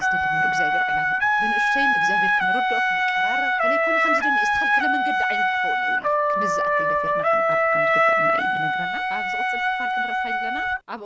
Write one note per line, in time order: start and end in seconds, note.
0.00 1.19 F#5
1.19 2.39 G#5
2.40 3.59 F#5
3.59 4.19 E5
4.20 4.80 G#5
4.80 6.00 F#5
6.03 7.23 D5
7.23 8.38 E5
8.38 10.78 F#5